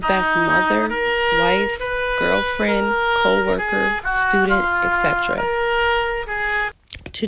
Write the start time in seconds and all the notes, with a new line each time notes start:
0.02 D#4
0.89 A#4
1.79 B4
2.67 A#4
3.57 G#4
4.03 F#4
4.48 F4
5.36 A#4
6.26 G#4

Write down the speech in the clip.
best mother, wife, girlfriend, co-worker, student, etc. To